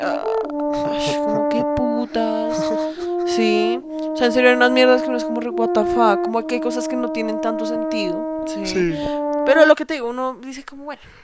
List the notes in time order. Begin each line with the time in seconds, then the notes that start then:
0.00 D4
0.22 A4
0.43 D4
2.09 D#4
2.96 F4
3.81 D#4
5.49 F4
6.34 D#4
8.87 D4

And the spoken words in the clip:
ah, ay, como qué putas. Sí. O sea, en serio hay unas mierdas que uno es como re what the fuck, como que hay cosas que no tienen tanto sentido. Sí. Sí. Pero lo que te digo, uno dice como, bueno,